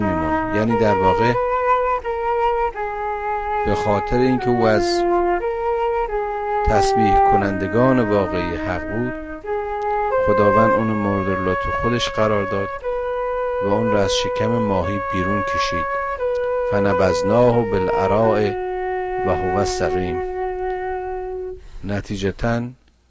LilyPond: \new Staff \with { instrumentName = "flute" } { \time 4/4 \tempo 4 = 89 dis'4 ais'4 b'4 ais'4 | gis'2~ gis'8 fis'8 f'4 | ais'4 gis'4 g'4 dis'4~ | dis'2 gis'4 c''4 |
cis''2. b'4~ | b'2 cis''2 | b'2 ais'4 fis'4~ | fis'1 | }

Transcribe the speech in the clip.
میمون. یعنی در واقع به خاطر اینکه او از تسبیح کنندگان واقعی حق بود خداوند اون مورد لطف خودش قرار داد و اون را از شکم ماهی بیرون کشید. فنبذناه بالعراء و هو سقیم نتیجتا